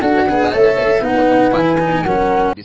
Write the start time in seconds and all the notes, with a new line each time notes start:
0.00 D4 F#4 A4 F#5
0.27 G#4 B4
0.50 A3 A4 C#5 E5
1.01 B3 D#4 B4 F#5
1.51 E3 E4 G#5
1.80 D#4
2.03 F#3 C#4 A#4 F#5